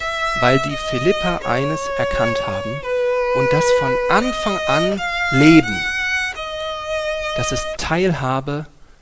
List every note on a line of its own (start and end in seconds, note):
0.00 0.69 E5
0.69 1.40 D#5
1.41 2.82 C#5
2.82 4.21 B4
4.21 4.92 D#5
4.97 5.62 F5
5.62 6.33 F#5
6.35 7.76 D#5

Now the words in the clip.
weil die Philipper eines erkannt haben und das von Anfang an leben. Das ist Teilhabe